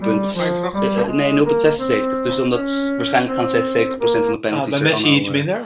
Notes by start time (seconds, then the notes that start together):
0.00 G3
0.34 F3
0.73 G3
1.06 G#3
1.44 A#3
1.77 C4
2.53 C#4
3.26 C4
3.99 A#3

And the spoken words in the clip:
85 of zo? eh, eh, nee, 0,76. Dus omdat s- waarschijnlijk gaan 76% van de penalties bij er Messi allemaal, iets minder,